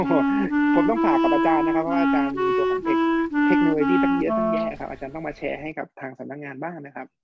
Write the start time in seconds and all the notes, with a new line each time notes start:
0.00 C#4
0.47 D4
0.92 E4
1.85 C#4
2.33 F#4
2.81 E4
3.29 D4
3.75 C#4
4.25 A3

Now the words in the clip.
ผมต้องฝากกับอาจารย์นะครับเพราะว่าอาจารย์มีตัวของเทคเทคโนโลยีตั้งเยอะตั้งแยะครับ อาจารย์ต้องมาแชร์ให้กับทางสำนักงานบ้างนะครับ